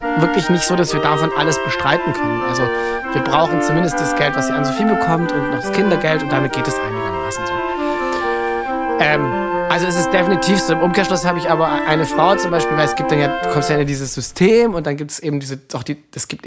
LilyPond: <<
  \new Staff \with { instrumentName = "flute" } { \time 4/4 \tempo 4 = 139 f''4 g''4 ais''2 | a''2 g''2 | f''2 e''4 f''4 | g''1 |
ais''4 a''2 g''4~ | g''4 a''2 g''4~ | g''2 a''2~ | a''4 g''4. f''4. | }
  \new Staff \with { instrumentName = "oboe" } { \time 4/4 ais'2 dis''4 c''4~ | c''4 d''2 c''8 ais'8 | a'4 g'2 a'4 | g'4 b'4 c''4 ais'8 c''8 |
cis''8 c''4. d''2 | c''1~ | c''2. e''4 | a'4 d''4 c''2 | }
  \new Staff \with { instrumentName = "clarinet" } { \time 4/4 d'4 dis'8 f'8 g'2 | f'2. e'4 | f'4 d'4 c'2 | d'4 g'8 f'8 dis'8 f'8 g'4~ |
g'4 f'2. | e'4 f'2 e'4~ | e'2 f'4 e'4 | f'2 e'4 a'4 | }
  \new Staff \with { instrumentName = "bassoon" } { \time 4/4 ais4 dis'4 dis4 e'4 | f'8 e'8 d'8 c'8 ais4 c'4 | d'4 b4 c'4 a4 | b4 g4 c'8 d'8 dis'4 |
e'4 f'8 e'8 d'8 c'8 ais4 | c'8 ais8 a8 g8 f4 c'4~ | c'2 f'8 e'8 d'8 cis'8 | d'8 c'8 ais4 c'4 f4 | }
>>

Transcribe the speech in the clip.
wirklich nicht so, dass wir davon alles bestreiten können. Also wir brauchen zumindest dieses Geld, was sie an Sophie bekommt und noch das Kindergeld und damit geht es einigermaßen so. Ähm, also es ist definitiv so. Im Umkehrschluss habe ich aber eine Frau zum Beispiel, weil es gibt dann ja, du kommst ja in dieses System und dann gibt es eben diese, auch die, es gibt